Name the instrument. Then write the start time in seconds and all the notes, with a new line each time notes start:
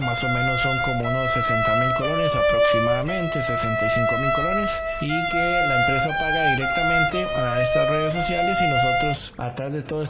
violin
0.01 F5
1.04 E5
2.01 D5
3.07 E5
5.08 F5
6.08 G5
6.61 F5
7.11 D#5
8.14 F5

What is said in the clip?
Más o menos son como unos 60 mil colones aproximadamente, 65 mil colones. Y que la empresa paga directamente a estas redes sociales y nosotros atrás de todos